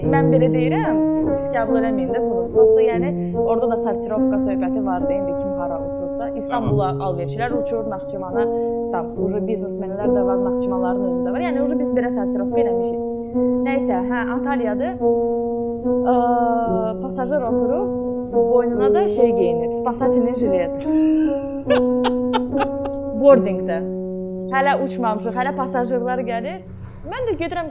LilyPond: \new Staff \with { instrumentName = "tuba" } { \time 4/4 \tempo 4 = 72 dis4 dis'8 cis'8 c'8 ais8 a8 f8 | ais4 c'4 cis'2 | cis4 cis'4 ais4 fis4 | b2. ais4 |
b2 ais4 b4 | fis4 b4 ais8 gis8 ais4 | b8 cis'8 dis'8 cis'8 b4 cis'4 | fis1 | }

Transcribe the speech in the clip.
mən belə deyirəm, pis qəbul eləməyin də bunu. Prosta yəni orada da sortirovka söhbəti var da indi kim hara uçursa, İstanbula tamam. alverçilər uçur, Naxçıvana tam uje biznesmenlər də var, Naxçıvanların özü də var. Yəni uje biz belə sortirovka eləmişik. Nəysə, hə, Antalyadır. Ə, pasajır oturub, boynuna da şey geyinib, spasatinin jilet. Boardingdə. Hələ uçmamışıq, hələ pasajırlar gəlir. Mən də gedirəm,